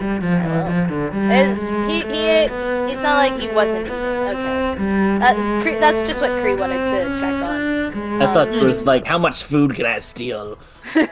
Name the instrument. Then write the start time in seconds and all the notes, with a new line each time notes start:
cello
0.00 G3
0.21 F3
0.43 E3
0.68 F3
0.89 D3
1.11 G3
1.55 G#3
2.02 A3
2.48 B3
2.94 C4
3.40 A3
3.88 B3
4.31 C4
4.77 G3
5.21 G#3
5.65 A3
6.13 B3
6.58 C4
7.01 C#4
7.46 D4
7.93 G#3
8.39 A3